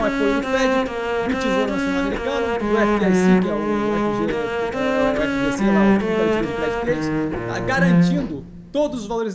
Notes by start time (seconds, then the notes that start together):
0.00 C#4
0.43 C4
0.86 A#3
1.32 C4
1.68 C#4
2.17 A#3
2.60 G#3
3.01 F#3
3.42 G#3
4.31 A#3
4.72 C4
5.16 C#4
5.58 G3
6.00 A3
6.43 A#3
6.88 D#3
7.35 A#2
7.76 F3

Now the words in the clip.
o apoio do Fed, do Tesouro Nacional Americano, do FDIC, que é o, FG, é, é o FGC, lá, o Fundo Garantidor de Crédito deles, tá? garantindo todos os valores